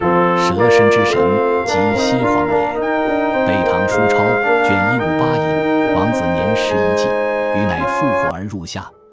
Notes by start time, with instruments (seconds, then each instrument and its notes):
0.00 tuba F3, trombone C4, horn F4, trumpet A4
0.56 tuba A#3, trombone A#3, trumpet D5
1.08 tuba A3, trombone C4, trumpet F5
1.64 tuba A#3, trombone D4, horn A#4
1.92 tuba C4, trombone D#4
2.21 tuba D4, trombone F4
2.49 tuba A#3, trombone D4
2.75 trombone D#4, tuba D#4, trumpet G5
3.07 tuba D4
3.33 tuba C4, horn C5
3.62 tuba A#3
3.90 tuba G#3, trumpet F5
4.42 tuba A#3, trombone D4, horn A#4
4.99 tuba D#3, trombone D#4, trumpet G5
5.55 tuba D#4
5.86 tuba D4
6.10 tuba C4, horn C5
6.39 tuba A#3
6.67 tuba G#3, trumpet G#5
7.77 tuba C#4, trombone F4, horn C#5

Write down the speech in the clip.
蛇身之神即西皇也。北唐书钞卷一五八引王子年十一记，禹乃复火而入夏，